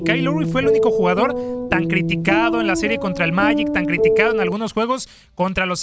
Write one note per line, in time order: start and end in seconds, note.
0.00 0.56 E3
0.62 1.15 A3
1.15 1.70 B3
1.70 2.26 E3
2.27 2.82 E4
2.82 3.38 C#4
3.39 3.95 D4
3.96 4.52 A3